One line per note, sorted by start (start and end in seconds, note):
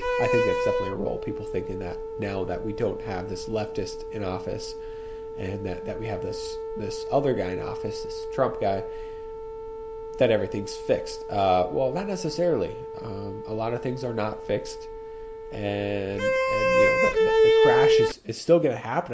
0.00 0.94 B4
0.94 16.18 A4
16.18 17.13 C5
17.14 18.09 A4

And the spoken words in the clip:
I think that's definitely a role. People thinking that now that we don't have this leftist in office, and that, that we have this this other guy in office, this Trump guy, that everything's fixed. Uh, well, not necessarily. Um, a lot of things are not fixed, and and you know the the, the crash is, is still going to happen.